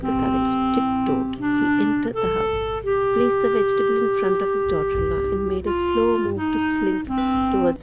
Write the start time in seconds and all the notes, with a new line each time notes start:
0.00 C4
1.38 D4
2.12 A4
2.83 G4
5.63 F4
6.34 D#4
7.06 C4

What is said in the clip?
the courage, tiptoed. He entered the house, placed the vegetable in front of his daughter in law, and made a slow move to slink towards